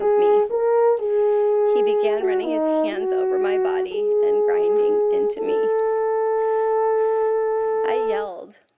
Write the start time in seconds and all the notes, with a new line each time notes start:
0.00 G#4
0.49 A#4
0.98 G#4
2.20 F#4
2.43 D#4
2.91 F#4
3.90 G#4
5.35 A4